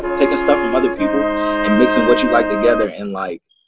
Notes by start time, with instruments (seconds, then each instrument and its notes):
0.00 bassoon C#3, clarinet F4, oboe G#4, flute C#5
0.96 bassoon G#3, clarinet D#4, oboe C5, flute D#5